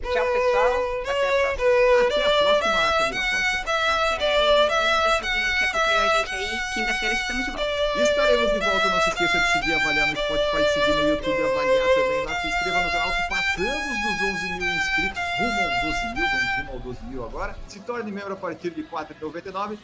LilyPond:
\new Staff \with { instrumentName = "violin" } { \time 4/4 \tempo 4 = 115 b'2 cis''4 b'4 | d''4 e''4 fis''4 e''4 | d''4 e''4 fis''4 e''4 | fis''2~ fis''8 d''4.~ |
d''8 e''4 f''4 g''4 d''8~ | d''4. c''2 f''8~ | f''4. g''8 gis''2 | g''4 f''2 g''4 | }